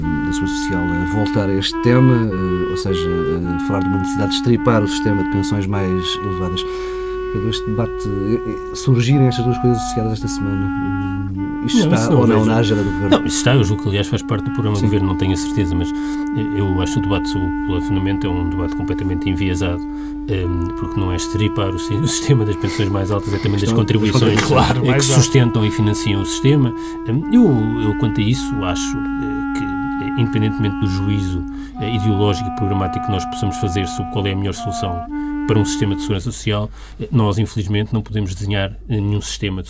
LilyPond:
\new Staff \with { instrumentName = "clarinet" } { \time 4/4 \tempo 4 = 53 d'4. e'8 fis'8 g'8 cis'4 | d'4 fis'2. | b4 cis'4 d'2~ | d'8 cis'8 d'2.~ |
d'2 e'2~ | e'4 dis'4 e'2 | d'4 cis'2. | b2~ b8 ais8 d'4 | }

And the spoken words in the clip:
da Segurança Social a voltar a este tema, uh, ou seja, uh, falar de uma necessidade de estripar o sistema de pensões mais elevadas. Pedro, este debate, surgirem estas duas coisas associadas esta semana, isto não, está ou não vejo. na agenda do Governo? Não, isso está, eu julgo que aliás faz parte do programa Sim. do Governo, não tenho a certeza, mas eu acho que o debate sobre o plafonamento é um debate completamente enviesado um, porque não é estripar o, sistema das pensões mais altas, é também das contribuições claro, é que sustentam e financiam o sistema. Um, eu, eu, quanto a isso, acho que, independentemente do juízo ideológico e programático que nós possamos fazer sobre qual é a melhor solução para um sistema de segurança social, eh, nós, infelizmente, não podemos desenhar nenhum sistema de